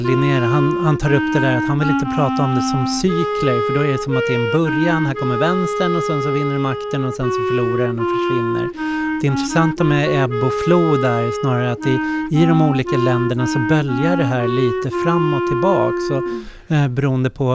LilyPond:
\new Staff \with { instrumentName = "clarinet" } { \time 4/4 \tempo 4 = 117 f'2 dis'4. cis'8 | c'2 gis'2 | ais'4 dis'4 gis'2~ | gis'2 fis'4. f'8~ |
f'4 dis'4 cis'8 dis'8 f'8 fis'8 | gis'2. dis'4 | c'4 f'4 dis'4 cis'4 | fis'4 f'2. | }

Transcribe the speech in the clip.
Linera, han, han tar upp det där att han vill inte prata om det som cykler, för då är det som att det är en början, här kommer vänstern och sen så vinner makten och sen så förlorar den och försvinner. Det intressanta med ebb och flod är snarare att i, i de olika länderna så böljar det här lite fram och tillbaka. Så, eh, beroende på